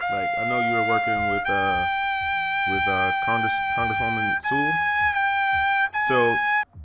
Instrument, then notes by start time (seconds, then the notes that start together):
trumpet
0.00 F5
1.45 G5
4.42 G#5
5.14 G5
5.93 G#5